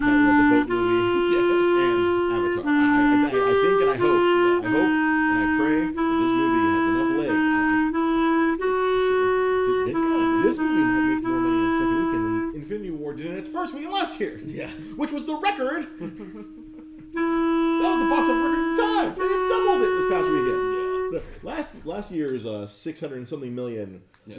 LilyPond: \new Staff \with { instrumentName = "clarinet" } { \time 4/4 \tempo 4 = 91 d'4 f'2. | d'4 g'4 f'4 dis'4~ | dis'4 e'2 dis'4 | e'4 fis'2 e'4 |
dis'4 e'2 dis'4~ | dis'1~ | dis'2 e'2~ | e'4 fis'2. | }